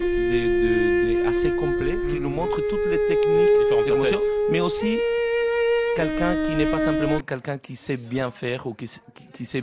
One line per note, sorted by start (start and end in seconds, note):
0.00 2.39 F4
2.40 4.79 G#4
4.79 5.99 A#4
5.99 7.19 D#4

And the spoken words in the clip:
de, de, de assez complet qui nous montre toutes les techniques Les de mais aussi quelqu'un qui n'est pas simplement quelqu'un qui sait bien faire ou qui, qui, qui sait